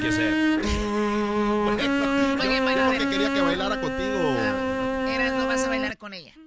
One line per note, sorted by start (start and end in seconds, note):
0.00 0.59 D#4
0.61 1.79 G#3
1.79 2.38 C#4
2.38 2.95 C4
2.95 3.54 C#4
3.55 5.90 C4